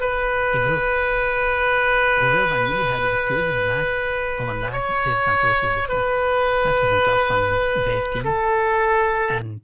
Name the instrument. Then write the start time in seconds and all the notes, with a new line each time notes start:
oboe
0.00 B4
4.72 C#5
5.88 B4
8.24 A4